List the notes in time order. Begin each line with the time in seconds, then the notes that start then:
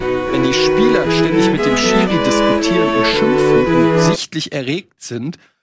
0.00 B2 D#4 F#4 B4
0.28 C#3 E4
0.51 D#3 F#4
1.03 E3 E4 G#4
1.30 F#3 A4
1.56 G#3 B3 G#4 E5
1.82 F#3 A4
2.06 G#3 E4 B4 D5
2.61 A3 A4 C#5
3.12 D3 F#4 B4
3.64 E3 E4 G#4
3.93 D4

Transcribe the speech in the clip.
wenn die Spieler ständig mit dem Schiri diskutieren und schimpfen und sichtlich erregt sind,